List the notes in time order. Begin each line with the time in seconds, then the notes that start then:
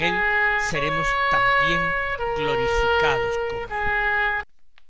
0.00 G#4
0.73 C#5
2.18 A#4
3.70 G#4